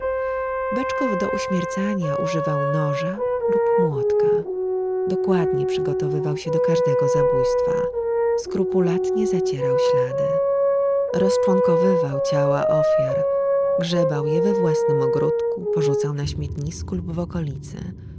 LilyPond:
\new Staff \with { instrumentName = "horn" } { \time 4/4 \tempo 4 = 119 c''1 | cis''2~ cis''16 b'8 ais'4 gis'16~ | gis'8. fis'2.~ fis'16~ | fis'8. b'2. ais'16~ |
ais'8. fis'2~ fis'16 b'4 | cis''2 b'2 | cis''4 dis''4 cis''4. c''8 | ais'2. gis'4 | }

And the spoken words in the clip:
Beczkow do uśmiercania używał noża lub młotka. Dokładnie przygotowywał się do każdego zabójstwa. Skrupulatnie zacierał ślady. Rozczłonkowywał ciała ofiar, grzebał je we własnym ogródku, porzucał na śmietnisku lub w okolicy.